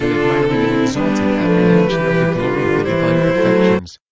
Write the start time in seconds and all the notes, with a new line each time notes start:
0.00 D3 D4 F4 A4
0.50 C4 E4
0.93 G3 B3 D4 B4
1.40 F3 A3
1.87 E3 G3 G4
2.38 D3 F4
2.84 E3 E4 C5
3.34 F#3 A3